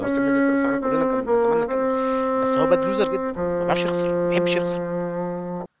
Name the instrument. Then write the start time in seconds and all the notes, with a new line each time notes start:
bassoon
0.00 C#4
0.81 C4
1.25 A#3
1.67 C4
3.35 F3